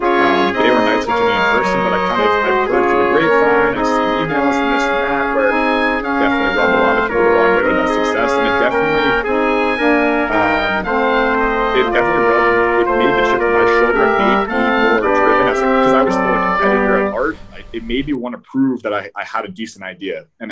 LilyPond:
<<
  \new Staff \with { instrumentName = "oboe" } { \time 4/4 \tempo 4 = 112 cis''4 dis''4 f''4 dis''4~ | dis''4 cis''2 dis''4 | f''2 gis''4~ gis''16 f''8.~ | f''4~ f''16 cis''4 dis''4 f''8.~ |
f''16 g''4 gis''2 g''8.~ | g''16 f''4 dis''4 d''4.~ d''16 | c''4 d''4 e''4 f''4 | d''4 e''4 d''2 | }
  \new Staff \with { instrumentName = "trumpet" } { \time 4/4 gis'2 cis''2 | c''4 gis'4 ais'4 gis'4~ | gis'2.~ gis'8. ais'16~ | ais'16 c''4 ais'4. gis'4~ gis'16~ |
gis'16 ais'4 gis'4 ais'4.~ ais'16~ | ais'16 c''2 ais'4.~ ais'16 | c''4 ais'2 a'4 | g'2 a'4 g'4 | }
  \new Staff \with { instrumentName = "saxophone" } { \time 4/4 f'4 dis'4 ais'2 | gis'8 fis'8 f'4 cis'4 dis'4 | cis'2~ cis'16 dis'4 cis'8.~ | cis'16 c'4 f'4 dis'4 cis'8.~ |
cis'4~ cis'16 dis'4 ais4 dis'8.~ | dis'16 c'4.~ c'16 f'2~ | f'2 g'4 c'4 | d'4 c'2 b4 | }
  \new Staff \with { instrumentName = "bassoon" } { \time 4/4 cis'4 c'4 ais8 gis8 fis4 | gis4 cis4 ais4 c'4 | cis'2~ cis'16 c'4 cis'8.~ | cis'16 a4 ais4 c'4 cis'8.~ |
cis'16 ais4 c'4 d'4 dis'8.~ | dis'16 a2 ais4.~ ais16 | a4 ais4 a8 g8 a4 | b4 c'4 fis4 g4 | }
>>